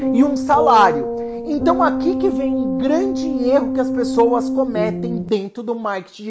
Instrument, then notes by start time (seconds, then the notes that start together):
tuba
0.00 C4
0.53 A#3
1.60 C4
4.74 F3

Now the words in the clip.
e um salário. Então aqui que vem um grande erro que as pessoas cometem dentro do marketing de